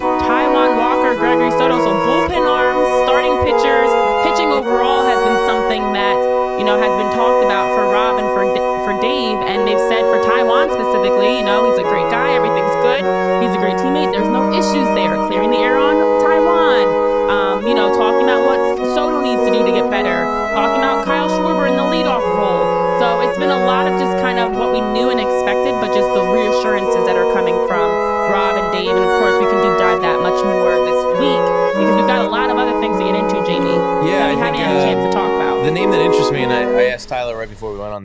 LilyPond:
<<
  \new Staff \with { instrumentName = "violin" } { \time 4/4 \tempo 4 = 52 b'4. cis''8 dis''4 f''4 | fis''4 dis''2.~ | dis''16 cis''4 dis''4 cis''4.~ cis''16~ | cis''16 dis''4 b'2 cis''8.~ |
cis''16 dis''4 e''4 dis''4 cis''8.~ | cis''4~ cis''16 dis''2~ dis''8. | e''4 fis''8 e''8 dis''4 cis''4 | b'2 ais'4 gis'8 ais'16 b'16 | }
  \new Staff \with { instrumentName = "saxophone" } { \time 4/4 fis'4 gis'8 ais'8 b'2 | cis''4 b'2.~ | b'16 cis''4 b'2 ais'8.~ | ais'4~ ais'16 gis'2 fis'8.~ |
fis'4~ fis'16 gis'8 ais'8 b'4.~ b'16~ | b'16 ais'4 b'2~ b'8.~ | b'4 cis''4. b'4 ais'8 | gis'2 fis'2 | }
  \new Staff \with { instrumentName = "saxophone" } { \time 4/4 dis'4 e'4 fis'4 gis'4 | fis'1~ | fis'2~ fis'16 gis'4 fis'8.~ | fis'16 dis'2. cis'8.~ |
cis'16 b4. cis'8 dis'8 b8 gis'8.~ | gis'16 fis'2.~ fis'8. | gis'4 fis'2 gis'8 dis'8~ | dis'4 cis'2 dis'8 b8 | }
  \new Staff \with { instrumentName = "bassoon" } { \time 4/4 b4 e4 b4 ais8 gis8 | ais4 b2.~ | b16 ais4 b4 e4 fis8.~ | fis16 g4 gis2 ais8.~ |
ais16 b8 ais8 gis4 fis4 f8.~ | f16 fis4 b,4 b4 ais8. | gis4 ais4 b4 f8 g8 | gis8 fis8 f8 cis8 fis8 gis8 b8 gis8 | }
>>